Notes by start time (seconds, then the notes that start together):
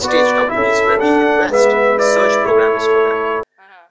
0.00 B3 F#4 B4
0.07 D5
0.47 E4 E5
0.54 C#4 A4
0.99 D4 F#5
1.48 G#3 B3 B4 E5
1.97 E4 D5
2.46 A3 A4 C#5